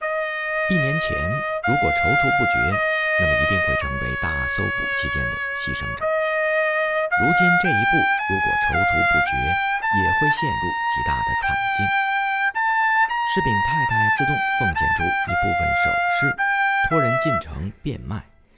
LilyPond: \new Staff \with { instrumentName = "trumpet" } { \time 4/4 \tempo 4 = 110 dis''2. f''4~ | f''4 dis''2 cis''4~ | cis''2. dis''4~ | dis''4 f''4 g''4 gis''4 |
f''4 g''4 a''4 ais''4~ | ais''4 g''2 a''4 | ais''4. a''8 g''4 a''8 g''8 | f''2 g''4 e''4 | }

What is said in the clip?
一年前如果踌躇不决，那么一定会成为大搜捕期间的牺牲者。如今这一步如果踌躇不决，也会陷入极大的惨境。士兵太太自动奉献出一部分首饰，托人进城变卖，